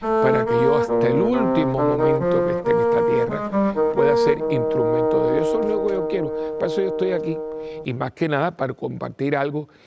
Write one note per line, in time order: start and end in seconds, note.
0.01 0.45 A3
0.45 0.87 A#3
0.87 1.30 A#2
1.32 1.76 C3
1.76 1.97 D3
1.97 2.19 D#3
2.19 2.63 F3
2.63 3.28 A#3
3.28 3.50 G#3
3.51 3.73 G3
3.74 3.94 D#3
3.94 4.36 A#3
4.36 7.85 D#3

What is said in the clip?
para que yo hasta el último momento que esté en esta tierra pueda ser instrumento de Dios. Eso es lo único que yo quiero. Para eso yo estoy aquí. Y más que nada para compartir algo